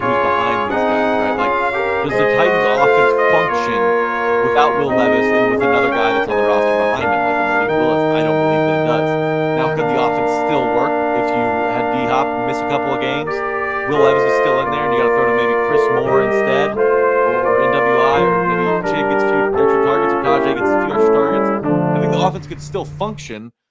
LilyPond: <<
  \new Staff \with { instrumentName = "trumpet" } { \time 4/4 \tempo 4 = 86 cis''4 fis''4 f''4 dis''4 | f''8 dis''8 cis''2 dis''4 | f''8 g''8 gis''4 f''4 g''4~ | g''2 f''2~ |
f''2. d''4 | dis''4 d''2 dis''4 | c''4 d''4 c''4 ais'4 | a'4 g'8 f'8 e'4 d'4 | }
  \new Staff \with { instrumentName = "horn" } { \time 4/4 gis'2~ gis'8 ais'8 c''4~ | c''4 ais'2 gis'4~ | gis'8 ais'8 c''4 ais'2~ | ais'1~ |
ais'1 | c''4 ais'2. | c''4. ais'4 a'8 g'4~ | g'8 f'8 e'8 d'8 cis'4 a4 | }
  \new Staff \with { instrumentName = "trombone" } { \time 4/4 f'4 dis'4 f'8 g'8 gis'8 fis'8 | f'2. dis'4 | cis'4 dis'4 d'4 dis'4~ | dis'2 d'2~ |
d'2. g'4 | f'2. g'4 | f'2~ f'8. dis'16 d'4 | cis'4. d'8 a8 g8 f4 | }
  \new Staff \with { instrumentName = "tuba" } { \time 4/4 cis'4 c'4 cis'4 gis4 | a4 ais2 c'4 | cis'4 gis4 ais4 dis4~ | dis2 ais2~ |
ais1 | a4 ais4. a8 g4 | a4 ais4 f4 g4 | a4 ais8 g8 a4 d4 | }
>>